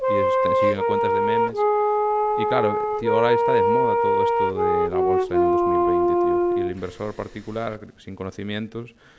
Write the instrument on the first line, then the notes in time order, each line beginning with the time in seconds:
saxophone
0.00 C5
0.75 A#4
1.52 G#4
3.02 A#4
4.52 G#4
4.88 F#4
5.26 F4